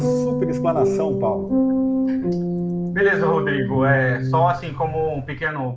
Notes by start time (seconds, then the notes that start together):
0.00 B3
0.75 G3
1.49 C4
2.22 F3
2.96 G3
3.72 C3